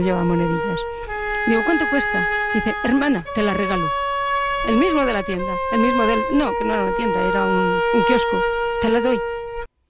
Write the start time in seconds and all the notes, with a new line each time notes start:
0.00 A#4
1.07 G#4
3.25 C#5
5.37 C5
6.44 A#4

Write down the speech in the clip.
lleva monedillas. Y digo, ¿cuánto cuesta? Y dice, hermana, te la regalo. El mismo de la tienda, el mismo del... No, que no era una tienda, era un, un kiosco. Te la doy.